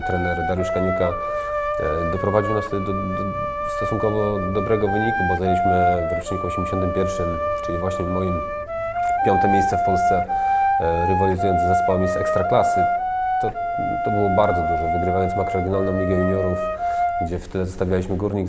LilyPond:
\new Staff \with { instrumentName = "flute" } { \time 4/4 \tempo 4 = 111 fis''4 e''4 d''2 | cis''4 d''2.~ | d''4 g''4 f''4 e''8 d''8~ | d''1 |
e''8 f''8 g''4 f''4 g''4 | gis''4 f''4 dis''4 f''4 | fis''4 f''2.~ | f''4 dis''2 f''4 | }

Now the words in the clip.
trener Dariusz Kaniuka, doprowadził nas do, do stosunkowo dobrego wyniku, bo zajęliśmy w roczniku 81, czyli właśnie moim piąte miejsce w Polsce, e, rywalizując z zespołami z ekstraklasy. To, to było bardzo dużo, wygrywając makroregionalną Ligę Juniorów, gdzie w tyle zostawialiśmy Górnik